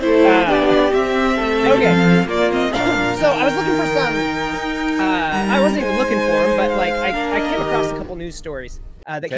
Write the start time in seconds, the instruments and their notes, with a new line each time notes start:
0.00 cello A3, viola E4, violin A4 C5
0.45 cello B3, viola D4, violin G4 D5
0.92 viola C4, cello C4, violin E5
1.35 cello A3, violin A4
1.81 cello F3, violin F5
2.24 cello A#3, viola A#3, violin F4 D5
2.50 viola C4, violin D#5
2.73 cello A#2, viola D4, violin A#4 F5
3.16 cello D#3, viola D#4, violin G5
4.54 cello D#4
5.31 cello G3, violin A#5
5.76 cello G#3, violin C5 G#5
6.68 violin F5
7.11 cello A#3, viola D4, violin A#4
7.34 violin D#5
7.55 cello D#3, viola G4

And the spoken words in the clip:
Uh Perfect. Think of okay. beauty. so I was looking for some. Uh, I wasn't even looking for them, but like I, I came across a couple news stories uh, that Okay.